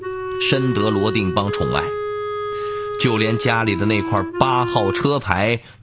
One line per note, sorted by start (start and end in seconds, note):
0.00 1.44 F#4
1.44 3.61 G#4
3.62 4.31 E4
4.31 5.03 F4